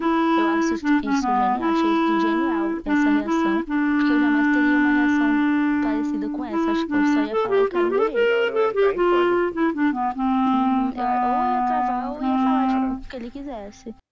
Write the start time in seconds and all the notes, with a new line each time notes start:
0.00 E4
0.81 D4
1.03 C#4
1.21 B3
1.59 E4
2.85 D4
3.23 E4
3.67 D4
6.49 E4
6.87 D4
7.30 A4
7.48 G4
7.71 F4
7.90 G4
7.98 A4
8.12 A#4
8.52 A4
8.73 G4
8.94 F4
9.52 E4
9.73 D4
9.92 B3
10.15 C4
10.93 B3
12.19 C4